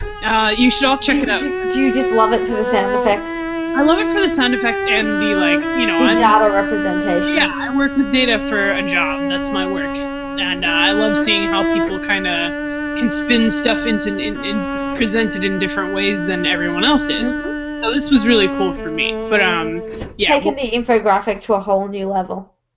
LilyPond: \new Staff \with { instrumentName = "cello" } { \time 4/4 \tempo 4 = 96 gis'2 fis'2 | b4 e'2 g'4 | d'4 e'4 d'2 | cis'1~ |
cis'4 d'4 e'4 d'4~ | d'2. cis'4 | d'1~ | d'4 cis'4 a2 | }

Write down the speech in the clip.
uh, you should all check it out. Just, do you just love it for the sound effects? I love it for the sound effects and the like. You know, The I'm data representation. yeah, I work with data for a job. That's my work, and uh, I love seeing how people kind of can spin stuff into in, in present it in different ways than everyone else is. Mhm. So this was really cool for me. But um, yeah, Taking the infographic to a whole new level.